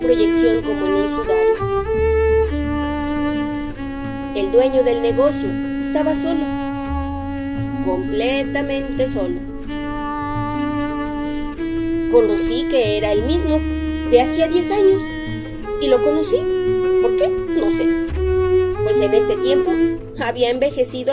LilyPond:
\new Staff \with { instrumentName = "viola" } { \time 4/4 \tempo 4 = 96 e'4 d'4 a'8 g'8 a'4 | d'2 cis'2~ | cis'1~ | cis'2.~ cis'8 d'8~ |
d'2~ d'8 e'4.~ | e'8 dis'2.~ dis'8~ | dis'4 gis'4 fis'2 | e'4 fis'4 gis'4 fis'8 e'8 | }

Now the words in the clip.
proyección como en un sudario. El dueño del negocio estaba solo, completamente solo. Conocí que era el mismo de hacía 10 años y lo conocí. ¿Por qué? No sé. Pues en este tiempo había envejecido